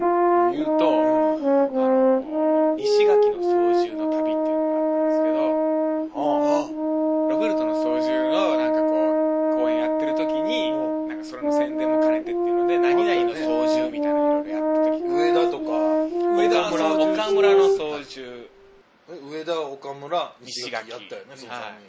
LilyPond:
\new Staff \with { instrumentName = "horn" } { \time 4/4 \tempo 4 = 108 f'4 dis'4. cis'8 c'4 | dis'4 gis'4 f'4 dis'4~ | dis'2. d'4 | dis'1~ |
dis'1~ | dis'8 d'8 dis'4 f'2 | dis'4 d'4 dis'4 f'4 | dis'4 f'4 dis'4 g'4 | }